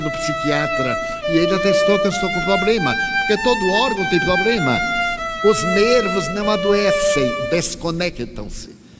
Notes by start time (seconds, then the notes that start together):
0.00 E5
1.22 D5
2.10 F5
2.76 G5
3.35 A5
3.96 G5
4.56 F5
5.17 E5
6.41 D5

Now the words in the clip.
no psiquiatra e ele atestou que eu estou com problema, porque todo órgão tem problema. Os nervos não adoecem, desconectam-se.